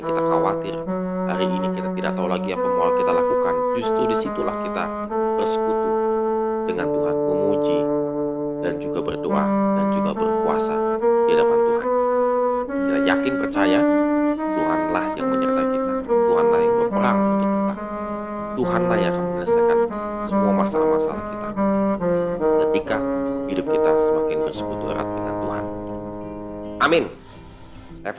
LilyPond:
\new Staff \with { instrumentName = "bassoon" } { \time 4/4 \tempo 4 = 71 e4 fis2 b4~ | b8 a8 gis4 a2 | d2. g4 | a4 ais4 b4 cis'4 |
d'4 dis'4 c'4 ais4 | g4 gis4 f4 ais8 gis8 | g8 dis8 gis8 g8 f8 dis8 cis4 | dis4 gis,2. | }